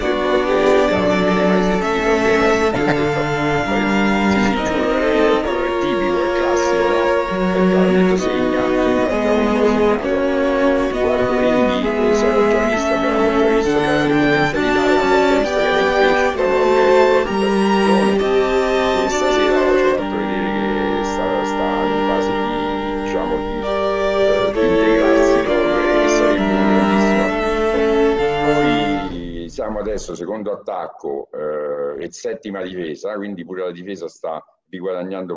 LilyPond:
<<
  \new Staff \with { instrumentName = "violin" } { \time 4/4 \tempo 4 = 66 d''2 e''4 f''4~ | f''4 dis''4 cis''2~ | cis''4 dis''2 cis''4 | dis''4 e''2 fis''8 g''8 |
a''4 g''4 a''4 ais''4 | a''2 g''2~ | g''2 d''4 cis''4 | d''4 e''2 f''4 | }
  \new Staff \with { instrumentName = "violin" } { \time 4/4 fis'8 g'8 a'2. | ais'4. a'8 ais'2~ | ais'4 fis'4 gis'4 fis'4~ | fis'4 gis'4 a'2 |
d''2 c''4 ais'4 | dis''4 d''8 c''8 ais'2~ | ais'2. a'8 g'8 | f'4 ais'4 a'2 | }
  \new Staff \with { instrumentName = "viola" } { \time 4/4 d'2 cis'4 d'4~ | d'4 dis'4 f'2 | fis'4 dis'4 b4 cis'4 | b2 cis'4 d'4 |
fis'4 g'4 fis'4 g'4~ | g'4 fis'4 d'2~ | d'2 g'4 e'4 | d'2~ d'8 cis'8 d'4 | }
  \new Staff \with { instrumentName = "cello" } { \time 4/4 b4 fis4 a4 d4 | g4 c'4 ais2 | fis4 b4 gis4 ais4 | b4 gis4 a4 d4 |
d'8 cis'8 b4 a4 g4 | c'4 d'4 g2~ | g2. a4 | ais8 a8 g4 a4 d4 | }
>>